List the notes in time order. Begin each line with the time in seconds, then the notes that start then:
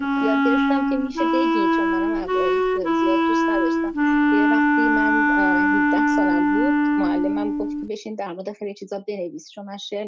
0.00 C#4
1.14 E4
2.25 F#4
2.81 E4
3.92 D4